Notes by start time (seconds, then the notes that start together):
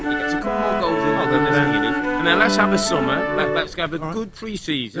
0.00 D4 A4 F#5
0.41 G#3 B3 B4 E5
0.83 A3 E4 A4 C#5
1.22 D3 D4 F#5
1.65 D4
1.83 C#4
2.02 B3 B4
2.24 A3
2.42 G3 E5
2.84 A3 C#4 A4
3.05 D5
3.24 D3 F#4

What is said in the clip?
He gets a couple more goals in, Oh, the, in the then- thingy. And then let's have a summer. Let, let's have a All right. good pre-season.